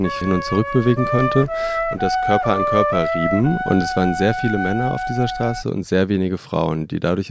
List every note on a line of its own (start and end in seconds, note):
0.02 0.96 C#5
0.96 1.44 D5
1.47 1.96 E5
1.97 2.43 F#5
2.43 2.92 D5
2.92 3.40 E5
3.43 5.62 F#5